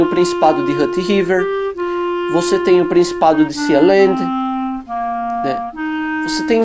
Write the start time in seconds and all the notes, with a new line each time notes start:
0.00 F4
1.35 G4
1.74 F4
3.27 D#4
3.53 D4
3.95 C4
4.86 A#3
5.73 D#4